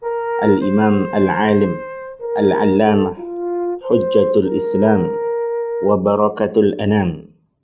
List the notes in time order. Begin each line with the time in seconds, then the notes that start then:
0.01 A#4
0.61 C5
2.19 A#4
2.83 A4
3.17 F4
3.81 C5
4.41 A#4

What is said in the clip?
Al-Imam Al-Alim Al-Allamah Hujjatul Islam wa barakatul anam